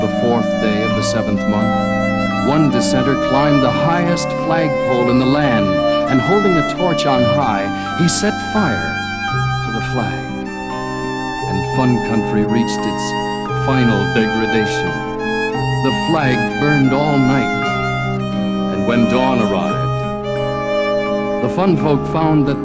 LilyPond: \new Staff \with { instrumentName = "violin" } { \time 4/4 \tempo 4 = 89 d''2 e''2 | d''2 c''2 | d''4 e''4 d''4 g''4~ | g''2.~ g''8 a''8~ |
a''2~ a''8 ais''4. | g''2~ g''8 gis''8 ais''4 | gis''8 g''8 f''2 dis''4~ | dis''2 d''2 | }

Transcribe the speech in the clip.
the fourth day of the seventh month, one dissenter climbed the highest flagpole in the land, and holding a torch on high, he set fire to the flag. And Fun Country reached its final degradation. The flag burned all night, and when dawn arrived, the fun folk found that